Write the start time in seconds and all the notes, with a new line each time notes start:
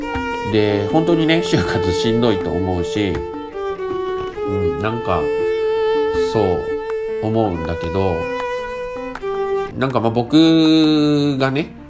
0.01 A#4
0.56 A4
3.51 G4
3.78 F#4
4.34 G#4
4.87 A4
7.54 B4
9.20 G4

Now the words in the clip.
で本当にね就活しんどいと思うし、うん、なんかそう思うんだけどなんかまあ僕がね